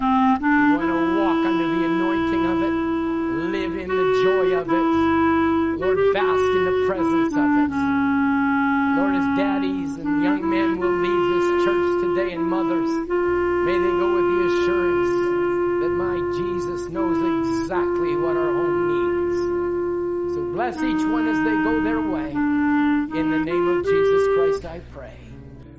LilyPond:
\new Staff \with { instrumentName = "clarinet" } { \time 4/4 \tempo 4 = 78 c'8 d'8 e'2.~ | e'4 fis'4 e'4. fis'16 g'16 | fis'4 e'8 d'8 cis'2~ | cis'4 d'8 e'8 f'2 |
e'4 f'2.~ | f'2 e'4 f'4~ | f'2. dis'4~ | dis'4 d'4 dis'8 f'8 g'4 | }